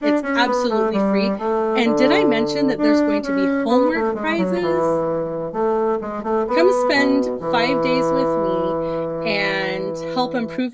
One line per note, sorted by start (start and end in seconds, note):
0.01 0.22 D4
0.22 0.45 C#4
0.45 0.68 B3
0.69 0.92 A3
0.92 1.38 G3
1.38 1.83 A3
1.83 2.75 D3
2.77 3.22 D4
3.22 3.67 C#4
3.67 3.90 B3
3.94 4.13 A3
4.13 4.37 G#3
4.37 4.60 F#3
4.60 5.52 E3
5.52 5.98 A3
6.01 6.23 G#3
6.23 6.46 A3
6.47 6.93 B3
6.93 7.39 B2
7.40 10.60 E3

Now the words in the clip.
it's absolutely free. And did I mention that there's going to be homework prizes? Come spend five days with me and help improve